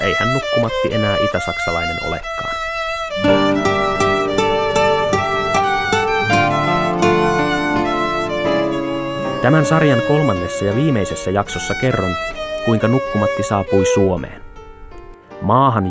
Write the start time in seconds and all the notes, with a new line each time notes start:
0.00 E5
0.42 D5
0.68 C5
0.91 D5
1.33 F5
2.23 E5
3.10 D5
3.54 E5
4.27 D5
5.17 E5
5.63 F#5
6.06 G5
6.50 E5
6.98 F#5
7.84 E5
8.28 D5
8.70 C#5
11.46 F#5
11.89 E5
12.35 D#5
12.79 C#5
13.67 B4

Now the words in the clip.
eihän nukkumatti enää itäsaksalainen olekaan. Tämän sarjan kolmannessa ja viimeisessä jaksossa kerron, kuinka nukkumatti saapui Suomeen. Maahan,